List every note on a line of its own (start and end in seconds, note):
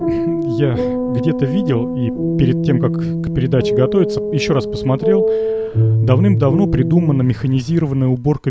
0.00 0.71 E4
0.73 2.15 B3
2.15 3.57 E3
3.57 5.00 G#3
5.00 5.71 A3
5.74 6.45 A2
6.45 7.17 E3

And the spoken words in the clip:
я где-то видел и перед тем, как к передаче готовиться, еще раз посмотрел. Давным-давно придумана механизированная уборка